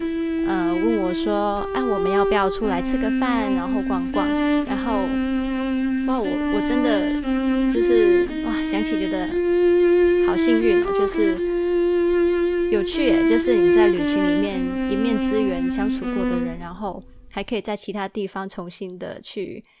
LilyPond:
\new Staff \with { instrumentName = "viola" } { \time 4/4 \tempo 4 = 116 e'2. g'4~ | g'4 c'2. | d'4 c'2. | d'2 c'4 f'4 |
dis'2 f'2 | e'8 f'8 g'8 e'8 f'2~ | f'4 e'4 f'4 d'4 | c'2. b4 | }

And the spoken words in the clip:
呃问我说：“哎，我们要不要出来吃个饭，然后逛逛？”然后哇，我我真的就是哇，想起觉得好幸运哦，就是有趣耶，就是你在旅行里面一面之缘相处过的人，然后还可以在其他地方重新的去